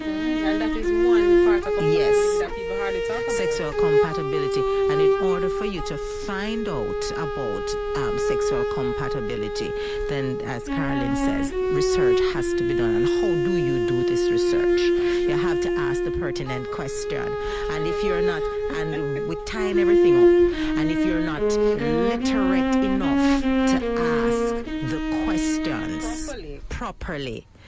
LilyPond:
\new Staff \with { instrumentName = "viola" } { \time 4/4 \tempo 4 = 73 dis'4 f'4 gis'4 ais'4~ | ais'8 gis'8 g'2 gis'4~ | gis'1~ | gis'4 cis'4 fis'4 f'4~ |
f'1 | gis'2.~ gis'8. fis'16 | f'4 dis'4 gis8 ais8 c'4 | cis'8 c'8 ais4 dis'2 | }